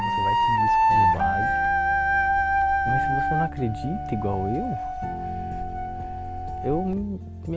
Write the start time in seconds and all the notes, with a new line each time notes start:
0.00 A#5
0.57 A5
1.17 G5
3.48 F#5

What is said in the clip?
você vai seguir isso como base. Mas se você não acredita igual eu, eu me